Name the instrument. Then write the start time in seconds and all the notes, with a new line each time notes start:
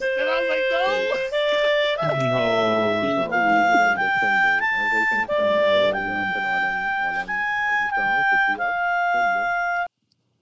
clarinet
0.00 C5
1.31 D5
1.97 E5
3.30 F5
3.96 G5
4.60 A5
5.28 D5
5.92 G5
7.27 G#5
7.91 G5
8.57 F5